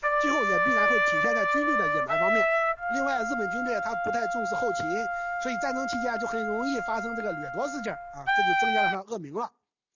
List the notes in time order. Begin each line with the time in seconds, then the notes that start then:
0.03 D5
2.08 E5
2.76 F5
8.26 G5